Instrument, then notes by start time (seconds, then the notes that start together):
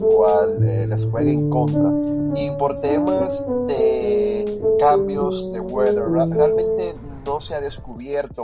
tuba
0.00 A3
0.57 A2
1.16 D3
1.73 D4
2.29 C#4
2.87 D4
3.18 C#4
3.47 B3
3.75 A3
4.01 G#3
4.62 A3
4.89 G3
5.18 F#3
5.74 G#3
6.05 E3
6.33 A3